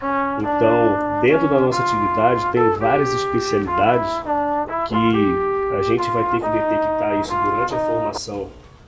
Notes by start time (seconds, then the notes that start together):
0.01 C#4
0.43 D4
1.29 C#4
1.71 F4
2.56 A4
2.80 G4
3.66 F4
3.85 E4
4.25 D4
4.68 E4
4.93 F4
5.13 G4
5.98 F4
6.42 D#4
7.28 F4
7.70 D#4